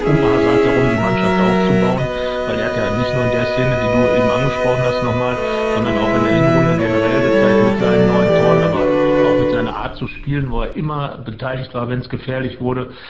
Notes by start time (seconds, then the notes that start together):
0.00 C#4 E4 G#4 E5
0.97 F#3 F#4 A#4
1.97 B3 B4 D#5
5.35 A3
5.83 G#3 E4 E5
6.30 E3
6.78 A3 A4 C#5
7.32 G3
7.74 F#3 A3 D5
8.25 E3 G4
8.72 D3 D4 F#4 B4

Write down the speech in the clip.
um Hazard herum die Mannschaft aufzubauen, weil er hat ja nicht nur in der Szene, die du eben angesprochen hast nochmal, sondern auch in der Hinrunde generell gezeigt mit seinen neuen Toren, aber auch mit seiner Art zu spielen, wo er immer beteiligt war, wenn es gefährlich wurde,